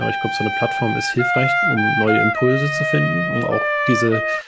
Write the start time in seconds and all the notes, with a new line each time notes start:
0.00 G5
1.18 F5
1.76 G5
2.06 F5
2.34 D#5
3.50 D5
4.11 D#5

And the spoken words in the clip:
Aber ich glaube, so eine Plattform ist hilfreich, um neue Impulse zu finden, um auch diese,